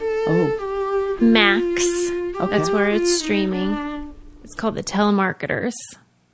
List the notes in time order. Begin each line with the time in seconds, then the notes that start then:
0.00 A4
0.58 G4
1.18 F4
2.33 G4
2.91 F4
3.20 D#4
3.52 D4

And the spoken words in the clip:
Oh, Max. Okay. That's where it's streaming. It's called the Telemarketers.